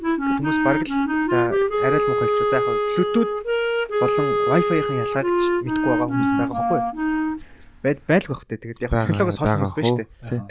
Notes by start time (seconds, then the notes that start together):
0.00 E4
0.17 C#4
0.40 D#4
0.86 C#4
1.06 D#4
1.27 F4
1.49 G4
1.69 G#4
3.44 A#4
3.89 G#4
5.20 F4
5.63 D#4
6.05 C#4
6.49 A#3
6.92 D#4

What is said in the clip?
хүмүүс бараг л за арай л муухай хэлчих. За яг Bluetooth болон Wi-Fi-ийн ялгаа гэж мэдгүй байгаа хүмүүс байгаа хгүй байл байлг байх тэ тэгээд яг технологиос хол хүмүүс байна шүү дээ.